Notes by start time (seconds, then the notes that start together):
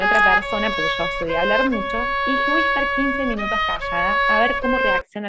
0.00 G#4
0.41 C#5
1.28 C5
1.71 C#5
3.37 D#5
3.80 C#5
4.62 C5